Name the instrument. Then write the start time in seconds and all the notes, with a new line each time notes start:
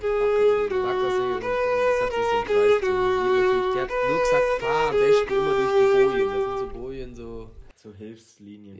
violin
0.00 G#4
0.70 F#4
1.41 B4
2.10 A#4
2.47 G#4
2.82 F#4
3.88 B4
4.60 A#4
4.91 G#4
5.29 G4